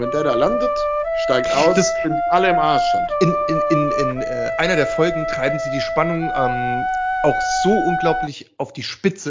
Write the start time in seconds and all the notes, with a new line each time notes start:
0.00 D5
1.03 E5
2.08 F5
3.09 D5
4.14 E5
6.19 F#5